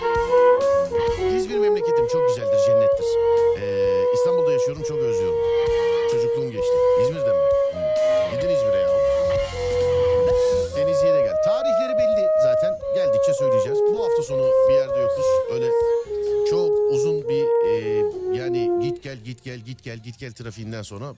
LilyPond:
\new Staff \with { instrumentName = "horn" } { \time 4/4 \tempo 4 = 101 ais'8 b'8 cis''8 ais'8 fis'8 gis'8 ais'8 b'8 | cis''4 ais'4 b'2 | ais'2. b'4 | cis''4 dis''4 cis''2 |
b'2 cis''4 dis''8 e''8 | dis''4. cis''4 c''8 gis'8 ais'8 | c''4 cis''8 c''8 ais'4 gis'4~ | gis'4 ais'4 gis'8 fis'8 f'4 | }